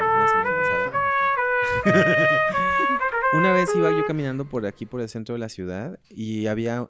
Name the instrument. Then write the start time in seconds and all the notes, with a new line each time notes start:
trumpet
0.00 A4
0.44 B4
0.92 C#5
1.36 B4
1.83 D#5
2.52 C#5
2.99 C5
3.12 A#4
3.22 C5
3.67 G#4